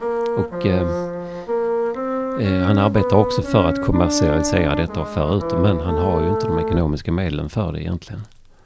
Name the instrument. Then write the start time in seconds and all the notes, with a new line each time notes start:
bassoon
0.00 A#3
0.50 F3
1.46 A#3
1.94 C4
2.42 C#4
2.93 B3
3.42 C#4
3.90 D4
4.87 G#3
5.38 E3
5.85 A3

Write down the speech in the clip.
Och eh, han arbetar också för att kommersialisera detta och föra ut det, men han har ju inte de ekonomiska medlen för det egentligen.